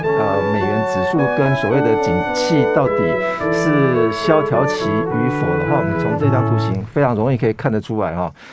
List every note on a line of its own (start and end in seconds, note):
0.00 0.29 A3
0.00 0.60 C#4
0.00 0.28 A4
0.00 1.15 A5
0.29 0.57 G#3
0.29 0.58 B4
0.59 1.15 F#3
0.59 1.41 F#4
0.59 1.15 C#5
1.15 1.43 B3
1.15 1.43 D5
1.15 1.70 G#5
1.41 1.71 C#4
1.41 1.69 E4
1.41 1.69 E5
1.69 2.81 D4
1.69 1.98 D4
1.69 2.25 A4
1.69 2.82 F#5
1.98 2.26 C#4
2.27 2.52 B3
2.27 3.39 B4
2.52 2.80 A3
2.84 3.10 G#3
2.84 4.52 E4
2.84 3.39 E5
3.10 3.38 F#3
3.39 3.93 E3
3.39 3.67 A4
3.39 3.94 D5
3.67 3.95 G#4
3.93 4.21 A3
3.93 5.90 A4
3.93 4.50 C#5
4.21 4.49 G#3
4.51 4.79 F#3
4.51 4.79 D4
4.51 4.78 D5
4.78 5.08 E3
4.78 5.05 E4
4.78 5.06 C#5
5.05 5.63 D3
5.05 5.61 F#4
5.05 6.19 B4
5.63 6.20 E3
5.63 6.07 E4
5.90 6.18 G#4
6.07 6.21 D4
6.18 6.77 A2
6.18 6.77 C#4
6.18 6.74 E4
6.18 6.75 A4